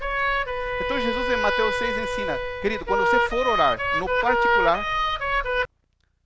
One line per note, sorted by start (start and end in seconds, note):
0.00 0.46 C#5
0.46 2.82 B4
2.86 3.30 A#4
3.30 3.77 D#5
3.78 4.01 C#5
4.06 4.24 B4
4.24 4.71 A#4
4.72 5.19 D#5
5.19 5.43 C#5
5.44 5.65 B4